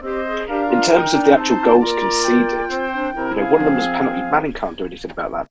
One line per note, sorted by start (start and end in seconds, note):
0.00 0.44 C4
0.00 0.25 G4
0.00 0.46 D#5
0.06 0.47 C5
0.27 0.49 G#4
0.47 0.90 D4
0.47 0.66 G4
0.47 1.35 A#4
0.47 0.90 F5
0.66 0.89 F4
0.90 1.11 D#4
0.90 1.78 D#4
0.90 1.35 G5
1.11 1.33 D4
1.33 1.77 C4
1.33 1.79 C5
1.33 1.81 A5
1.78 2.68 A#3
1.78 2.89 F4
1.78 2.68 D5
1.78 2.23 A#5
2.23 3.34 G5
2.68 3.13 C4
2.68 3.13 C5
2.92 3.13 D4
3.13 3.57 C3
3.13 3.57 E4
3.13 3.35 A#4
3.35 4.46 G#4
3.35 4.47 F5
3.57 4.46 F3
3.57 4.46 C4